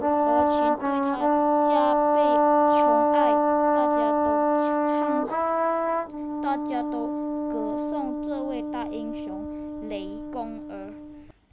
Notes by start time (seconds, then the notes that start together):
0.00 D4
0.80 C#4
1.18 D4
5.30 E4
6.06 D4